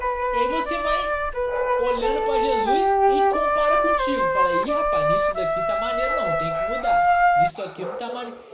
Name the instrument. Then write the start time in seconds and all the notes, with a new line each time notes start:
flute
0.00 B4
0.65 D5
1.33 B4
2.00 A4
2.65 G4
3.32 D5
3.98 C5
4.66 D5
5.34 E5
6.82 F5